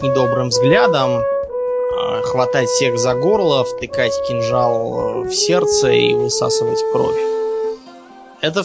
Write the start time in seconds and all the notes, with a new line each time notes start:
0.00 C#5
0.51 B4
0.97 C#5
1.49 B4
3.88 C#5
4.90 B4
5.13 F#4
5.36 G#4
6.31 A4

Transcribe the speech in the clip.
недобрым взглядом, а, хватать всех за горло, втыкать кинжал э, в сердце и высасывать кровь. Это